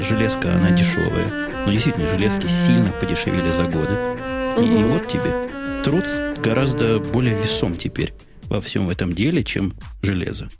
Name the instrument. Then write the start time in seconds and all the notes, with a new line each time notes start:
cello
0.00 C4
0.46 F3
0.91 F4
1.10 E4
1.29 D4
1.52 C4
1.78 A#3
1.98 A3
2.19 G3
2.43 F3
2.87 A#3
3.26 C4
3.73 B3
4.18 C4
4.60 A3
5.03 B3
5.51 C#4
5.92 D4
6.35 D3
7.22 A3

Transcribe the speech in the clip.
Железка, она дешевая. Но действительно, железки сильно подешевели за годы. Угу. И, и вот тебе. Труд гораздо более весом теперь во всем этом деле, чем железо.